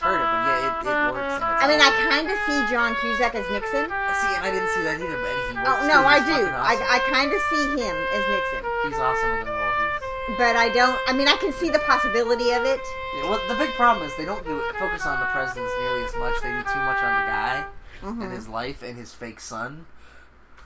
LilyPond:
\new Staff \with { instrumentName = "oboe" } { \time 4/4 \tempo 4 = 108 e'4. d'8 cis'8 e'8 a'4 | gis'4 cis''4 b'8 a'8 g'4 | a'4 b'4 g'2 | c''4 d''4 c''4. ais'8 |
a'4 d''4 c''2~ | c''4 d''4 ais'4 c''4~ | c''2 ais'8 gis'8 fis'4 | b'4 ais'8 gis'8 g'2 | }